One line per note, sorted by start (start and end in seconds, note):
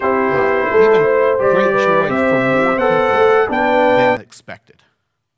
0.00 0.32 C4
0.00 1.39 E4
0.00 0.69 G4
0.00 1.38 C5
0.32 0.67 B3
0.70 1.41 A3
0.70 1.03 A4
1.03 1.72 C5
1.39 2.08 G3
1.39 2.78 G4
1.39 2.09 D5
1.72 2.07 B4
2.07 2.77 C4
2.07 3.47 C5
2.07 2.78 E5
2.77 3.12 B3
2.77 3.48 A4
2.77 3.48 F#5
3.13 3.48 A3
3.48 4.17 B3
3.48 4.17 D4
3.48 4.17 B4
3.48 4.17 G5